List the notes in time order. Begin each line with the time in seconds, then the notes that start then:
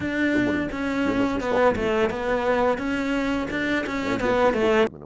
0.00 D4
0.71 C#4
1.40 B3
1.75 A3
2.09 B3
2.77 C#4
3.50 D4
3.86 C#4
4.20 B3
4.53 A3